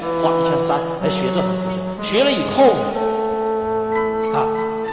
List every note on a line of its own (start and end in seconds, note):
0.00 0.98 E3
1.00 1.97 F#3
1.97 2.93 G#3
2.93 4.90 A3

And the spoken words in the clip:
花一千三来学这堂课程。学了以后，啊，